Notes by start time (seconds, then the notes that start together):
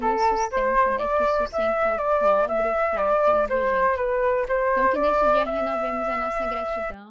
0.01 A4
0.51 C5
0.98 D5
1.52 E5
1.98 D5
2.48 E5
2.97 D5
3.49 C5
3.96 B4
4.48 C5
4.95 D5
5.45 E5